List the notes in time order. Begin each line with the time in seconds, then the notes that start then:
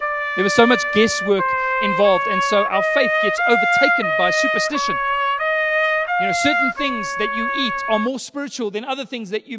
0.00 D5
1.38 C5
2.02 C#5
2.71 D#5
3.37 F5
4.02 D#5
4.73 C#5
5.38 D#5
6.07 F5
6.76 C#5